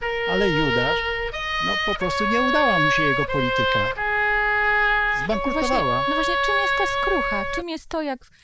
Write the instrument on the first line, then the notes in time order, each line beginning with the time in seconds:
oboe
0.01 A#4
1.32 D#5
2.00 C#5
3.28 C5
3.96 G#4
5.31 C#5